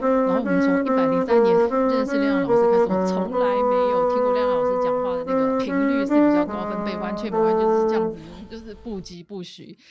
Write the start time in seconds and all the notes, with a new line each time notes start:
0.00 C4
0.44 C#4
0.84 C4
1.28 A#3
1.68 C4
2.06 C#4
2.46 A#3
2.87 F#3
3.31 B3
5.25 C4
5.66 C#4
6.08 D4
6.46 G#3
7.30 A3